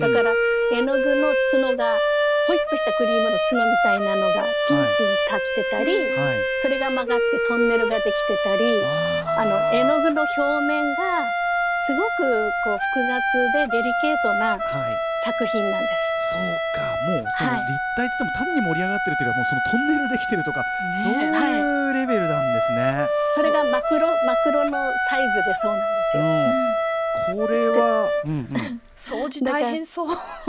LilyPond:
\new Staff \with { instrumentName = "clarinet" } { \time 4/4 \tempo 4 = 68 ais'4 c''4 d''4 dis''4 | f''8 dis''8 d''4 c''2 | ais'4 d''4. e''4 f''8~ | f''2~ f''8 g''4 f''8~ |
f''8 e''2. fis''8~ | fis''1~ | fis''4 e''4 d''4 e''4 | fis''4 e''2 d''4 | }